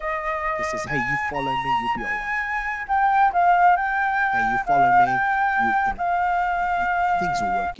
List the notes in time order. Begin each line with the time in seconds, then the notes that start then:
0.00 D#5
0.87 G#5
1.33 A#5
1.97 G#5
2.87 G5
3.32 F5
3.76 G5
4.66 F5
5.05 G5
5.97 F5